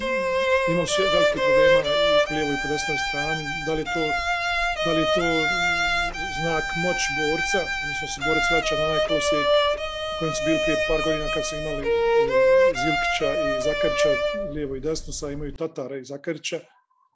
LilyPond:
\new Staff \with { instrumentName = "violin" } { \time 4/4 \tempo 4 = 132 c''2 d''4 c''4 | d''4 g''2.~ | g''8 f''2 dis''4 f''8~ | f''4. g''2~ g''8~ |
g''2 f''4 dis''4 | d''4. dis''2~ dis''8~ | dis''2 ais'4 c''4 | f''4 dis''4 d''2 | }